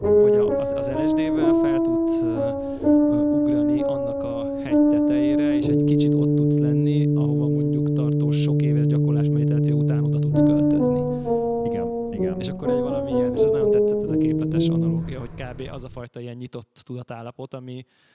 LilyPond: \new Staff \with { instrumentName = "tuba" } { \time 4/4 \tempo 4 = 128 gis4 cis'4 dis'4 e'4~ | e'4 cis'4 d'2 | cis'2 d'2 | d1~ |
d1~ | d2 d'4 b4 | ais2 fis4 b8 cis'8 | b8 a8 gis4 dis4 e4 | }